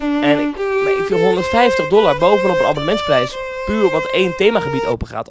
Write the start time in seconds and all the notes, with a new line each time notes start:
0.00 D4
0.57 G4
1.10 A4
1.36 C5
1.94 B4
2.19 C5
2.74 D5
3.31 C5
4.42 A#4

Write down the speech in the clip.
en maar ik vind 150 dollar bovenop een abonnementsprijs, puur omdat één themagebied open gaat.